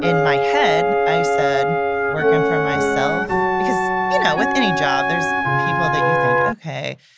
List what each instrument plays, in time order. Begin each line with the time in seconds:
0.00 tuba C#4, trombone G#4, horn C#5, trumpet F5
2.17 tuba A3, trombone C#4, trumpet F#5
2.74 tuba G#3
3.28 tuba F#3, trombone F#4, trumpet A5
4.36 tuba C#4, trumpet G#5
5.44 tuba C#3, trombone F4
5.97 horn B4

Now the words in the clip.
in my head, I said, working for myself because you know with any job there's people that you think okay